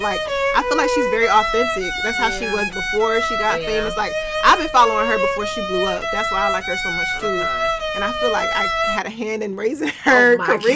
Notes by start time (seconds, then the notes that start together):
0.00 D#5
0.27 C#5
0.60 B4
1.20 E5
1.80 F#5
2.41 G#5
2.72 F#5
2.99 E5
3.61 D#5
4.79 C#5
5.39 D#5
6.01 E5
6.60 F#5
7.21 E5
7.79 D#5
8.39 E5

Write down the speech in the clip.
Like I feel like she's very authentic. That's how she was before she got Yeah. famous. Like I've been following her before she blew up. That's why I like her so much too. Okay. And I feel like I had a hand in raising oh her Oh career.